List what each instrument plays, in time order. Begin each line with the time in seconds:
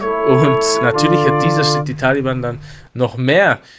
0.00 tuba A3, trombone E4, horn A4, trumpet C#5
0.93 tuba D3, trombone F4, trumpet D5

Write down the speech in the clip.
Und natürlich hat dieser Schritt die Taliban dann noch mehr